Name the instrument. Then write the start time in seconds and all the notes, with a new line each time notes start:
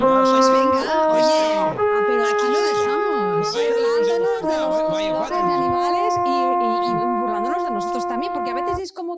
trombone
0.00 C4
0.86 D#4
1.77 G#4
3.53 A#4
4.41 D#4
5.29 F4